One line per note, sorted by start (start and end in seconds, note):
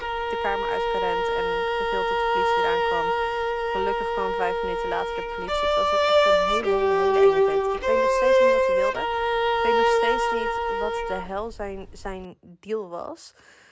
0.00 5.48 A#4
5.48 6.63 D5
6.63 7.78 G4
7.81 8.94 C5
8.94 11.24 A#4